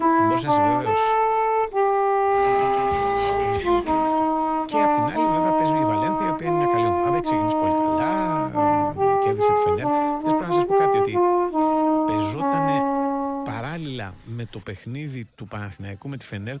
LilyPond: \new Staff \with { instrumentName = "saxophone" } { \time 4/4 \tempo 4 = 141 e'4 d'4 a'2 | g'1~ | g'8 f'8 dis'2 d'4 | dis'2. f'4~ |
f'4 dis'2. | d'4 g'4 gis'4 d'4 | dis'8 f'8 g'4 f'4 dis'4~ | dis'4 cis'2. | }